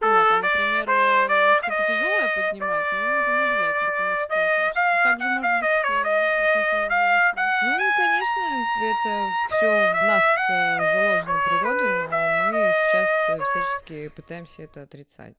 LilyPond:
\new Staff \with { instrumentName = "trumpet" } { \time 4/4 \tempo 4 = 139 a'4 d''4 c''4 d''8. f''16 | dis''2 d''2~ | d''2 dis''4 f''4 | fis''8 f''8 dis''8 cis''8 dis''2 |
f''4 fis''4 gis''4 ais''4~ | ais''2 dis''4 e''4 | fis''4 dis''4 cis''4 b'4 | e''4 dis''2 cis''4 | }